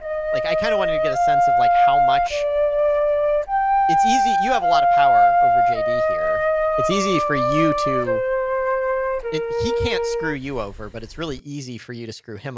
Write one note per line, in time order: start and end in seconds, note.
0.00 1.13 D#5
1.13 2.28 F5
2.29 3.45 D5
3.46 4.60 G5
4.60 5.74 F5
5.74 6.89 D#5
6.89 8.05 D5
8.06 9.21 C5
9.22 10.37 A#4